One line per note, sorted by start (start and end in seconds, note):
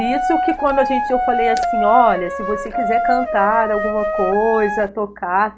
0.00 0.54 F#5
0.57 1.10 G#5
1.10 1.62 F#5
1.62 2.14 F5
2.14 2.68 C#5
2.72 3.25 F5
3.25 4.31 D#5
4.31 4.85 G#5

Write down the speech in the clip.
isso que quando a gente eu falei assim, olha, se você quiser cantar alguma coisa, tocar,